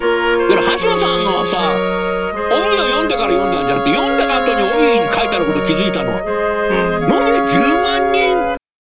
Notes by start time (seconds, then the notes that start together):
0.00 A#3 F4 A#4 C#5
0.38 C5
0.77 F3 G#4 C#5
1.57 F#3 A#4 D#5
2.31 G#3 G#4 C5
3.09 C#3 C#5 F5
3.91 C#4
4.29 C4
4.68 A#3 A#4
5.05 G#3
5.45 F#3 D#5
6.23 G#3 G#4 C5
7.00 C#4 C#5 F5
7.78 C#3
8.19 B4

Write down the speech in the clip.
だから橋野さんのはさ、帯を読んでから読んだんじゃなくて、読んだ後に帯に書いてあること気づいたのは、うん延べ 10万人、